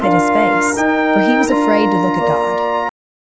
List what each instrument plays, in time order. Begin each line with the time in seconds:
0.00 tuba D4, trombone F4, horn A#4, trumpet F5
0.75 tuba D#4, trombone D#4, trumpet G5
1.47 tuba D4, trombone F4, trumpet A#5
2.17 tuba A#3, horn D5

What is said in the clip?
hid his face, for he was afraid to look at God.